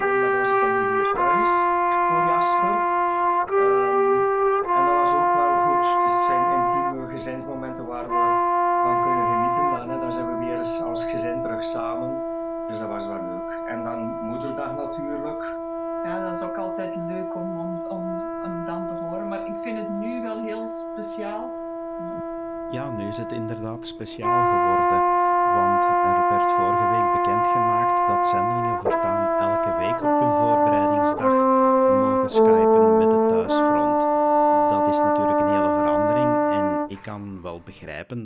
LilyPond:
\new Staff \with { instrumentName = "trombone" } { \time 4/4 \tempo 4 = 52 g'4 f'2 g'4 | f'2 e'4 f'4~ | f'8 e'2.~ e'8~ | e'1~ |
e'1~ | e'4 f'2.~ | f'4 e'4 d'4 c'4 | a4 d'2. | }